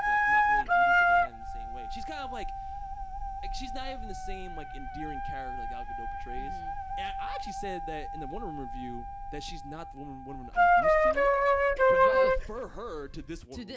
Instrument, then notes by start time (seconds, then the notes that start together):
flute
0.00 G#5
0.67 F5
1.25 G5
10.55 F5
10.82 D#5
11.15 C#5
11.78 C5